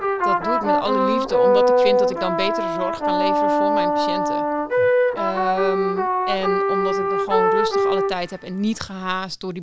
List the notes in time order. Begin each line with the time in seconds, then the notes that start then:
0.00 G4
0.19 F4
0.41 E4
0.63 D4
0.86 C4
1.30 B3
2.14 E4
3.00 D4
4.70 B4
5.16 E4
5.35 F#4
5.56 G4
5.96 F#4
6.42 G4
7.30 A4
7.71 G4